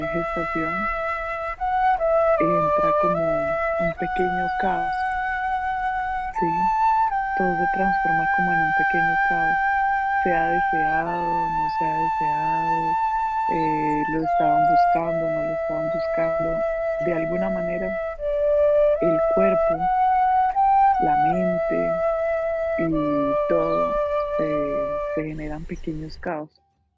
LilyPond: \new Staff \with { instrumentName = "flute" } { \time 4/4 \tempo 4 = 76 e''2 fis''8 e''8 d''4 | e''4 fis''2. | a''4 g''2.~ | g''2 a''2~ |
a''2 f''4 e''4~ | e''2. d''4 | e''4 fis''4 g''8 fis''8 e''4~ | e''4 d''2. | }